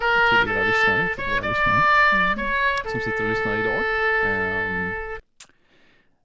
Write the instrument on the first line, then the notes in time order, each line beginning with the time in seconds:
oboe
0.00 A#4
0.46 A4
1.17 C#5
1.42 D5
2.36 C#5
2.84 A4